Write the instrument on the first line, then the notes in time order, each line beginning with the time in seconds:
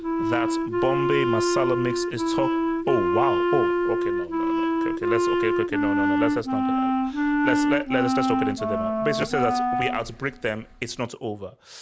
clarinet
0.00 E4
0.69 F4
2.14 E4
2.84 F4
4.28 E4
4.98 F4
5.69 D4
6.44 C4
7.12 D4
7.85 C4
8.56 A3
9.30 B3